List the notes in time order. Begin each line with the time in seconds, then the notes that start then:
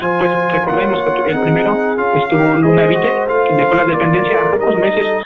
0.00 F3 F4 C5 G#5
0.67 A#3 C#5 F#5
1.31 C4 D#4 G#4
1.97 C#4 F4 F5
2.30 G4 A#4
2.62 G#3 G#4 C5 D#5
2.94 F#4
3.28 A3 F4 F5
3.92 A#3 A#4 D5
4.26 A3
4.58 G3 D#4 D#5
4.92 A4